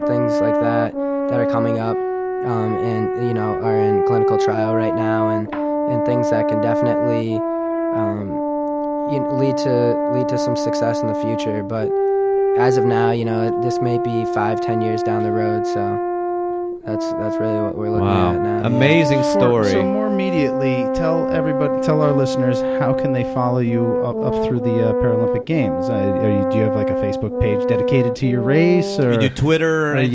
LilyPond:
\new Staff \with { instrumentName = "horn" } { \time 4/4 \tempo 4 = 66 d'4 cis'4 fis'2 | g'4 e'4 d'2 | e'4 d'2.~ | d'4 g'4. f'4.~ |
f'2~ f'8 e'4 f'8~ | f'8 d'4 c'2~ c'8~ | c'2 b8 a8 b4 | c'2 b4 g4 | }